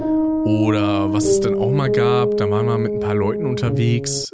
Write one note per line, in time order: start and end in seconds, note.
0.00 1.22 D#4
1.23 1.82 G3
1.82 3.65 G#3
3.66 4.25 C#3